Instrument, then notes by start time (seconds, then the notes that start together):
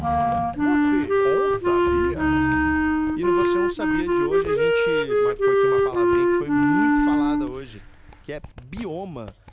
clarinet
0.00 A#3
0.55 D4
1.06 G4
1.60 F4
2.15 D#4
3.19 F4
3.76 D#4
4.04 F4
4.29 G4
4.44 G#4
4.56 A#4
5.06 G#4
5.38 G4
5.91 F4
6.44 D4